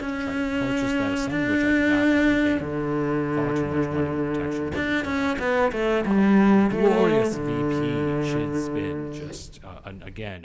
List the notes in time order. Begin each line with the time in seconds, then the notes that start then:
0.00 C#4
1.30 D4
2.60 D3
4.75 D4
5.04 C#4
5.38 B3
5.72 A3
6.05 G3
6.71 A3
7.32 D3